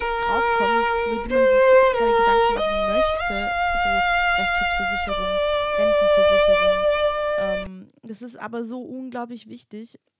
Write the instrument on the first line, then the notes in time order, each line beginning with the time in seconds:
violin
0.00 A#4
1.30 C5
1.93 A#4
2.56 D#5
3.19 F5
5.08 D5